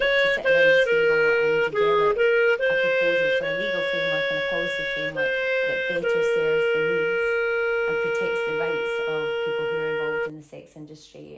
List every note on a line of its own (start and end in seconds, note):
0.00 0.39 C#5
0.44 0.86 C5
0.86 1.71 A#4
1.72 2.15 G#4
2.15 2.58 A#4
2.58 3.42 C5
3.42 5.13 C#5
5.15 6.00 C5
6.02 10.30 A#4